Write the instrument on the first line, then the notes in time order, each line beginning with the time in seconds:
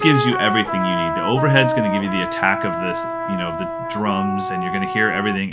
trombone
0.00 G#4
0.32 F#4
0.66 E4
1.35 D#4
2.03 E4
4.04 F#4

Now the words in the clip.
gives you everything you need. The overhead's going to give you the attack of this, you know, the drums, and you're going to hear everything.